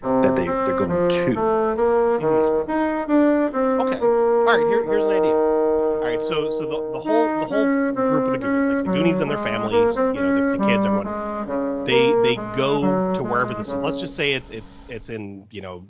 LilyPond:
\new Staff \with { instrumentName = "bassoon" } { \time 4/4 \tempo 4 = 136 c4 c'4 f4 a4 | ais4 dis4 dis'4 d'4 | c'4 ais2 dis4~ | dis1 |
dis'4 cis'4 c'4 cis'4 | fis4 gis4 ais8 c'8 cis'4 | g4 gis4 cis4 ais4 | gis4 fis4 gis4 cis4 | }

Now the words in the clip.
that they they're going to. Mhm. Okay. All right. Here, here's an idea. All right. So, so the the whole the whole group of the Goonies, like the Goonies and their families, you know, the, the kids, everyone, they they go to wherever this is. Let's just say it's it's it's in you know.